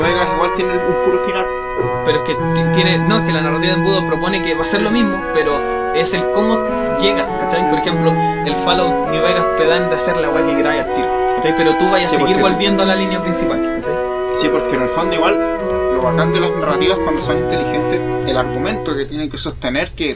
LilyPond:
<<
  \new Staff \with { instrumentName = "flute" } { \time 4/4 \tempo 4 = 101 cis''4 dis''2. | gis''1~ | gis''4~ gis''16 fis''4 dis''4 e''8.~ | e''16 fis''4 gis''4 fis''4 e''8.~ |
e''16 dis''4 e''4 fis''4 g''8.~ | g''16 fis''4 e''2 dis''8.~ | dis''4~ dis''16 e''4 dis''8. cis''4~ | cis''4 b'2. | }
  \new Staff \with { instrumentName = "flute" } { \time 4/4 ais'4 b'2.~ | b'1~ | b'16 cis''2 b'4.~ b'16~ | b'16 a'4 gis'4 ais'8 b'8 cis''8.~ |
cis''16 b'4. ais'8 b'4.~ b'16~ | b'2~ b'8. a'8 b'8.~ | b'1 | ais'4 fis'2. | }
  \new Staff \with { instrumentName = "viola" } { \time 4/4 fis'1 | e'1~ | e'4~ e'16 fis'2 b8 cis'16~ | cis'16 dis'2 cis'4 fis'8.~ |
fis'4~ fis'16 e'4 fis'4 e'8.~ | e'16 dis'4 e'8 dis'8 e'4 fis'8.~ | fis'4~ fis'16 e'4 fis'8. gis'4 | fis'8 e'8 dis'2. | }
  \new Staff \with { instrumentName = "double bass" } { \time 4/4 fis4 b2 b,4 | e2.~ e16 e'8 dis'16~ | dis'16 cis'8 b8 ais4 b8 a8 gis8.~ | gis16 fis4 e4 fis8 gis8 ais8.~ |
ais16 b4 cis'4 dis'4 e'8.~ | e'16 b8 a8 g4 c'4 b8.~ | b16 ais4 gis4 fis8. e4 | fis4 b,2. | }
>>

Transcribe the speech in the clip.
Vegas igual tiene un puro final. Pero es que ti- tiene, no, es que la narrativa de embudo propone que va a ser lo Mm. mismo, pero es el cómo llegas, ¿cachai? Por Mm. ejemplo, el Fallout New Vegas te dan de hacer la weá que queráis al tiro, ¿cachai? Pero tú vayas Sí, a seguir tú- volviendo a la línea principal, ¿cachai? Sí, porque en el fondo igual lo bacán de las narrativas cuando son inteligentes, el argumento que tienen que sostener que